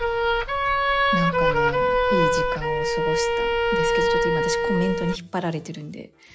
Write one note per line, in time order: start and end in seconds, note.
0.00 0.43 A#4
0.47 1.32 C#5
1.32 1.53 B4
1.53 1.71 A#4
1.71 2.57 B4
2.60 5.16 A#4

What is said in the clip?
なんかねいい時間を過ごしたんですけどちょっと今私コメントに引っ張られてるんで